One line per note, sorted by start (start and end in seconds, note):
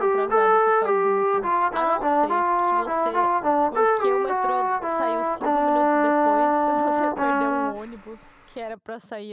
0.00 0.29 G4
0.30 0.85 A4
0.85 1.42 G4
1.43 1.71 F4
1.72 2.01 E4
2.01 2.29 D4
2.29 2.86 F4
2.86 3.14 E4
3.14 3.42 F4
3.43 3.71 D4
3.75 4.00 A4
4.00 4.28 G4
4.28 4.82 F#4
4.82 5.39 E4
5.44 7.16 D4
7.17 7.75 C#4